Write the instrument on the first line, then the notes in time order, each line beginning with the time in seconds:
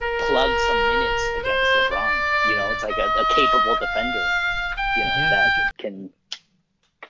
oboe
0.00 A#4
1.43 C5
1.90 D5
2.89 D#5
3.81 F5
4.76 G5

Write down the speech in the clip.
plug some minutes against LeBron. You know, Yeah. it's like a, a capable defender, you know, Yeah, that because- can